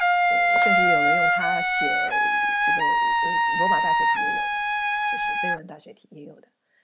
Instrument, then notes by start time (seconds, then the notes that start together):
trumpet
0.00 F5
1.40 F#5
2.10 G#5
2.80 A#5
4.16 G#5